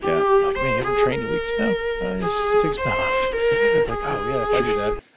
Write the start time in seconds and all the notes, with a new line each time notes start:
0.02 G4
0.54 C5
0.83 G#4
1.11 A#4
2.21 G#4
2.77 C5
3.32 A#4
3.88 G#4